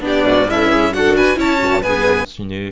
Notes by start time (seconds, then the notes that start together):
0.00 B3 D4 G4
0.06 D5
0.26 F#4
0.48 C#4 E4 A4 E5
0.70 G#4
0.93 D4 F#4 A4 F#5
1.16 B4 G#5
1.36 C#4 E4 C#5 A5
1.58 F#4
1.81 B3 G#4 B4 G#5